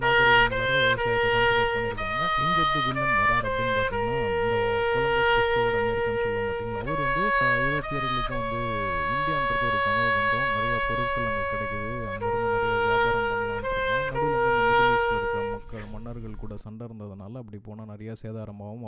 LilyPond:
\new Staff \with { instrumentName = "oboe" } { \time 4/4 \tempo 4 = 123 ais'4 c''4 ais'2 | dis''2 d''4 c''4 | ais'1~ | ais'2 cis''2 |
dis''4 cis''2.~ | cis''1~ | cis''4 ais'2. | c''4 ais'2. | }